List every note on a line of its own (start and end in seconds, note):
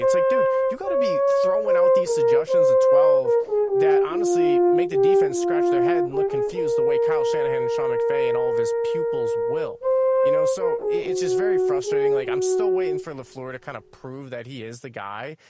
0.00 0.79 C5
0.83 1.64 C#5
1.64 2.05 C5
2.06 2.47 A#4
2.47 3.24 C5
3.24 3.44 A#4
3.47 3.68 G#4
3.68 4.08 G4
4.10 4.90 F4
4.90 5.29 G4
5.29 6.10 F4
6.12 6.29 G4
6.29 6.49 G#4
6.54 9.81 A#4
9.81 10.59 C5
10.59 10.80 A#4
10.81 11.01 G#4
11.04 11.83 F#4
11.83 12.23 G#4
12.23 13.05 F#4